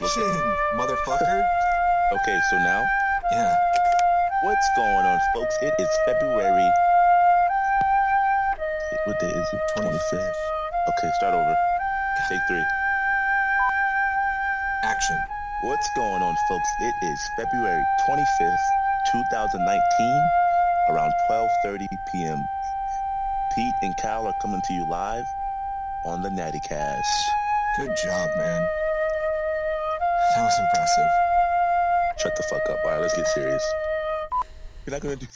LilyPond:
\new Staff \with { instrumentName = "flute" } { \time 4/4 \tempo 4 = 56 d''4 f''4 g''4 f''4 | g''4 dis''4 f''4 g''4 | dis''2 f''4 g''4~ | g''2~ g''16 gis''4.~ gis''16~ |
gis''16 g''2 f''4.~ f''16~ | f''16 g''2.~ g''8.~ | g''4 gis''4 dis''2 | f''2 dis''2 | }